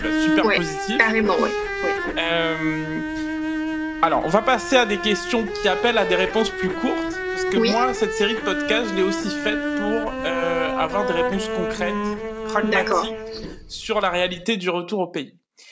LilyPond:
\new Staff \with { instrumentName = "cello" } { \time 4/4 \tempo 4 = 143 dis'4 g'2 gis'4 | g'8. f'16 dis'2.~ | dis'2 f'2~ | f'4 gis'4 a'4 g'8 fis'8 |
e'4 fis'4 g'4 a'4 | d'4 e'4 d'2 | c'2 b4 a4 | gis4 a2. | }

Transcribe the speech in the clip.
Bah, super positif. Carrément, oui. alors, on va passer à des questions qui appellent à des réponses plus courtes, parce que moi, cette série de podcasts, je l'ai aussi faite pour avoir des réponses concrètes, pragmatiques sur la réalité du retour au pays.